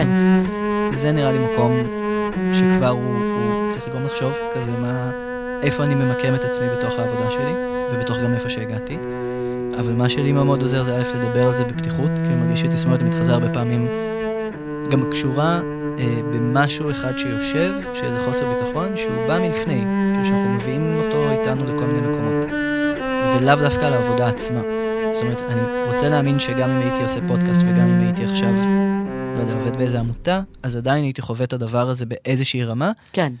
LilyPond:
\new Staff \with { instrumentName = "cello" } { \time 4/4 \tempo 4 = 64 fis8 gis8 a4 gis8 fis8 gis4 | ais4 b2.~ | b4. b,2 b8~ | b8 e2 a4 d8~ |
d2 cis'4 b4 | a4 g4 a4 d4 | d'8 c'8 b4 a4 b4 | c'4 f4 g4 c4 | }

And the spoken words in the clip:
כאילו, זה נראה לי מקום שכבר הוא, הוא צריך לגרום לחשוב, כזה מה, איפה אני ממקם את עצמי בתוך העבודה שלי, ובתוך גם איפה שהגעתי. אבל מה שלי מאוד עוזר זה א', לדבר על זה בפתיחות, כי אני מרגיש שתסמונת המתחזה הרבה פעמים גם קשורה אה, במשהו אחד שיושב, שאיזה חוסר ביטחון, שהוא בא מלפני, כאילו שאנחנו מביאים אותו איתנו לכל מיני מקומות. ולאו דווקא לעבודה עצמה. זאת אומרת, אני רוצה להאמין שגם אם הייתי עושה פודקאסט וגם אם הייתי עכשיו, לא יודע, עובד באיזה עמותה, אז עדיין הייתי חווה את הדבר הזה באיזושהי רמה, כן.